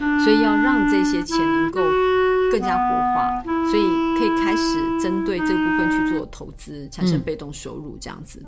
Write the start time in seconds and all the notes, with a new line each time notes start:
0.00 D4
1.28 E4
1.73 F#4
2.57 B3
3.44 E4
5.34 D#4